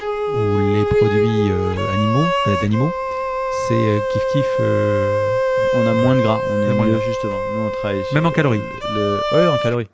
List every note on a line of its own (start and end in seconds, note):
0.00 1.76 G#4
1.76 2.67 C#5
2.71 8.81 C5
8.81 9.71 D5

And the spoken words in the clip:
ou les produits euh, animaux, enfin d'animaux, c'est euh, kiff kiff. Euh, on a moins de gras, on est mieux justement. Nous on travaille. Même en calories. Le, oui, en calories.